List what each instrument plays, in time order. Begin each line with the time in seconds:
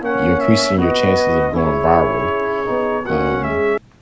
0.00 tuba A#3, trombone C#4, horn C#5, trumpet F#5
0.40 trumpet E5
0.75 tuba B3, trombone F#4, horn B4
0.81 trumpet D#5
1.51 tuba C#4, trombone E4, horn G#4, trumpet C#5
2.65 tuba B3, trombone D#4
3.04 tuba A#3, trombone C#4, horn F#4, trumpet F#5
3.42 tuba G#3, horn G#4, trumpet E5